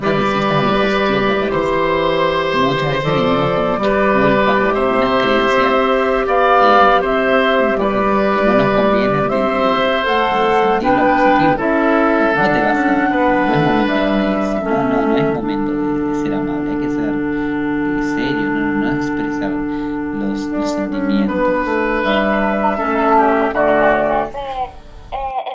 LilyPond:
<<
  \new Staff \with { instrumentName = "flute" } { \time 4/4 \tempo 4 = 79 d''2 c''2 | d''2~ d''16 e''4.~ e''16~ | e''16 f''4 e''4 d''4.~ d''16~ | d''16 e''4 fis''4 g''4 e''8.~ |
e''16 fis''2 e''4.~ e''16~ | e''16 fis''2.~ fis''8.~ | fis''1~ | fis''4 e''2 d''4 | }
  \new Staff \with { instrumentName = "oboe" } { \time 4/4 b'2 c''2~ | c''4 b'4~ b'16 c''4.~ c''16~ | c''16 d''4 c''4 b'4.~ b'16~ | b'16 c''2 b'4 a'8.~ |
a'4~ a'16 b'2 a'8.~ | a'1~ | a'1 | b'2 a'8 g'8 fis'4 | }
  \new Staff \with { instrumentName = "clarinet" } { \time 4/4 g'1 | a'4 g'2.~ | g'1~ | g'4~ g'16 a'4 d'4 e'8.~ |
e'16 d'2. cis'8.~ | cis'16 d'2.~ d'8.~ | d'1~ | d'2 cis'4 a4 | }
  \new Staff \with { instrumentName = "bassoon" } { \time 4/4 g2 e2 | f4 g4~ g16 c4 c'8.~ | c'16 b4 c'4 g4.~ g16~ | g16 c'4 a4 b4 cis'8.~ |
cis'16 d'8 cis'8 b8 a8 g4 a8.~ | a16 d2.~ d8.~ | d2. d'8 cis'8 | b8 a8 g4 a4 d4 | }
>>